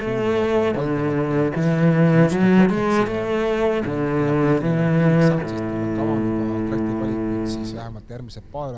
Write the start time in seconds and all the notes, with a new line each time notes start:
0.00 A3
0.75 D3
1.55 E3
2.31 F#3
2.69 G#3
3.06 A3
3.85 D3
4.62 E3
5.43 A2